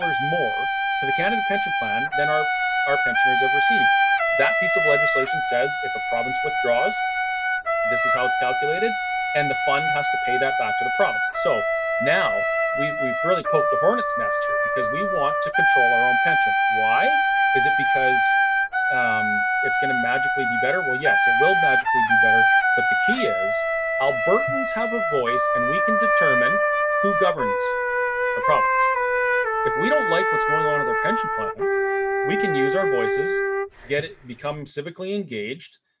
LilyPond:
\new Staff \with { instrumentName = "trumpet" } { \time 4/4 \tempo 4 = 57 g''2 fis''4 g''4 | e''4 fis''2~ fis''16 e''8 fis''16~ | fis''2~ fis''8. e''4~ e''16~ | e''8. d''2 g''4~ g''16~ |
g''4.~ g''16 fis''2~ fis''16 | g''8. a''16 g''8 fis''8 e''2 | d''2 b'4 c''8 b'8 | a'2 g'2 | }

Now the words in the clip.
more to the Canada Pension Plan than our, our pensioners have received. That piece of legislation says if a province withdraws, this is how it's calculated, and the fund has to pay that back to the province. So now we we've really poked a hornet's nest here because we want to control our own pension. Why? Is it because um, it's going to magically be better? Well, yes, it will magically be better. But the key is Albertans have a voice, and we can determine who governs our province. If we don't like what's going on with our pension plan, we can use our voices, get it, become civically engaged.